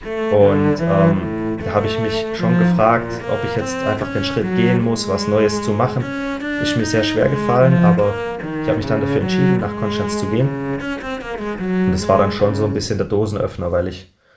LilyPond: \new Staff \with { instrumentName = "cello" } { \time 4/4 \tempo 4 = 150 a4 d4 e4 a,4 | a2 f4 ais,4 | ais4 c'4 cis'4 fis4 | gis2. cis'4 |
d'4 dis'4 gis4 f4 | ais4 dis4 cis4 fis4 | gis2 cis4 cis'8 c'8 | ais8 gis8 fis4 gis4 cis4 | }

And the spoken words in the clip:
und ähm, da habe ich mich schon gefragt, ob ich jetzt einfach den Schritt gehen muss, was Neues zu machen. Ist mir sehr schwer gefallen, aber ich habe mich dann dafür entschieden, nach Konstanz zu gehen. Und es war dann schon so ein bisschen der Dosenöffner, weil ich